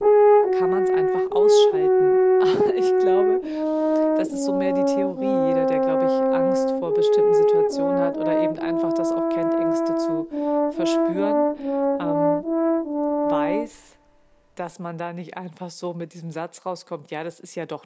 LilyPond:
\new Staff \with { instrumentName = "horn" } { \time 4/4 \tempo 4 = 140 gis'4 fis'2 gis'4 | fis'2 gis'16 fis'4.~ fis'16 | dis'2 cis'2 | c'1 |
gis'2 cis'4 dis'4 | e'1 | d'4 e'4 d'4 cis'4 | d'4 e'4 d'2 | }